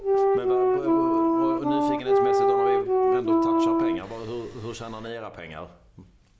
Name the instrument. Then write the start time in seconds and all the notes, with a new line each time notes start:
saxophone
0.00 G4
0.39 F#4
0.80 E4
1.59 D4
2.02 G4
2.83 F#4
3.21 E4